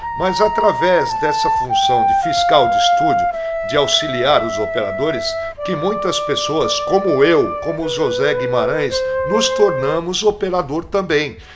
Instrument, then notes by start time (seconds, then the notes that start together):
flute
0.00 A#5
1.11 A5
1.68 G5
2.22 F5
3.32 E5
5.57 D5
7.81 B4
8.89 C5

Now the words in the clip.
Mas através dessa função de fiscal de estúdio, de auxiliar os operadores, que muitas pessoas, como eu, como o José Guimarães, nos tornamos operador também.